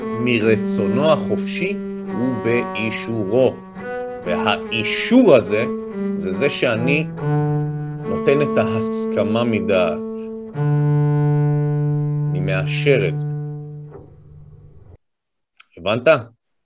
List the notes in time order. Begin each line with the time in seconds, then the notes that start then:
0.00 A3
0.43 G3
2.10 F#3
3.81 B3
4.25 A3
4.65 G#3
5.50 A3
5.91 G3
6.34 F#3
6.76 E3
7.20 D3
8.04 A3
10.54 D3